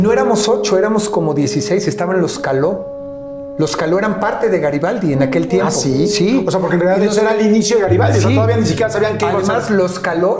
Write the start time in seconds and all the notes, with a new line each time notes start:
0.00 G#3
2.34 C#4
5.14 C4
5.48 A#3
5.89 G#3
6.28 F#3
7.05 G#3
7.87 G#2
8.67 C#3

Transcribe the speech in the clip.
no éramos ocho, éramos como 16. Estaban los Caló. Los Caló eran parte de Garibaldi en aquel tiempo. ¿Ah, sí? Sí. O sea, porque en realidad eso era el inicio de Garibaldi. O sea, Sí. todavía ni siquiera sabían qué iba a Además, ser. los Caló